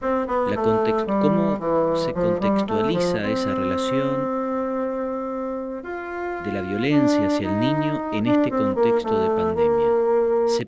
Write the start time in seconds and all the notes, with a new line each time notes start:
0.01 C4
0.27 B3
0.55 A3
1.06 G3
1.59 E3
2.14 F3
2.40 G3
2.67 A3
2.92 F3
3.22 C4
5.83 F4
6.89 D4
7.42 D#4
8.24 D4
8.50 C4
8.74 A#3
9.03 A3
9.54 A#3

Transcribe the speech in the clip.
la cómo se contextualiza esa relación de la violencia hacia el niño en este contexto de pandemia. ¿Se